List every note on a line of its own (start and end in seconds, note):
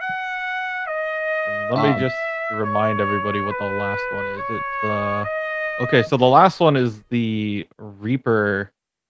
0.00 0.86 F#5
0.86 1.73 D#5
1.76 2.63 E5
2.63 3.50 C#5
3.50 4.36 B4
4.36 5.23 C#5
5.23 6.10 D#5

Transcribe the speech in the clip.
And let me Um, just remind everybody what the last one is. It's uh okay, so the last one is the Reaper